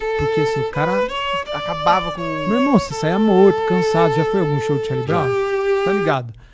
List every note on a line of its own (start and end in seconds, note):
0.00 0.72 A4
0.73 1.08 B4
1.08 1.45 C#5
1.46 2.17 D5
2.17 2.89 C#5
2.89 5.06 A4
5.06 6.14 G4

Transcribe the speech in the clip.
Porque assim, o cara. Acabava com. Meu irmão, você saía morto, cansado. Já foi algum show de Charlie Já. Brown? Tá ligado?